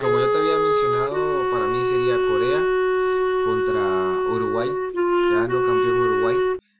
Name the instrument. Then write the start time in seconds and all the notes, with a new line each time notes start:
clarinet
0.00 G#4
1.11 F#4
4.93 F4
5.46 F#4